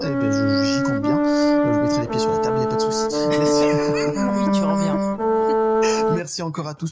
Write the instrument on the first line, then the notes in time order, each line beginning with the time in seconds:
bassoon
0.00 C#4
1.01 D4
2.08 A3
3.10 D3
4.14 G3
5.17 A3